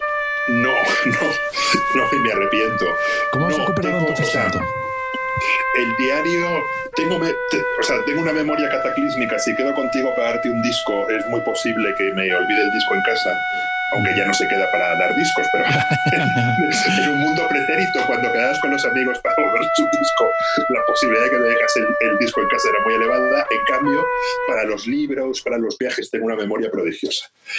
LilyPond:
\new Staff \with { instrumentName = "trumpet" } { \time 4/4 \tempo 4 = 78 d''2 cis''4 d''4~ | d''4 e''4 c''2~ | c''4 b'2 e''4~ | e''1 |
fis''1~ | fis''1~ | fis''4 e''2 d''4~ | d''4 cis''4 d''8 cis''8 b'4 | }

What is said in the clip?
No, no, no, me arrepiento. ¿Cómo has recuperado entonces El diario tengo, o sea, tengo una memoria cataclísmica. Si quedo contigo para darte un disco, es muy posible que me olvide el disco en casa aunque ya no se queda para dar discos, pero en un mundo pretérito, cuando quedabas con los amigos para volver un disco, la posibilidad de que te dejas el, disco en casa era muy elevada. En cambio, para los libros, para los viajes, tengo una memoria prodigiosa.